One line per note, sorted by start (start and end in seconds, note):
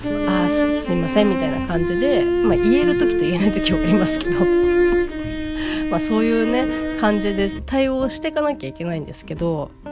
0.03 0.84 D4
0.84 1.69 C4
1.71 3.38 F4
3.38 4.23 D#4
4.23 5.08 F4
5.09 7.59 D#4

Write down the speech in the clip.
「あすすいません」みたいな感じで、まあ、言える時と言えない時はありますけどまあそういうね感じで対応していかなきゃいけないんですけど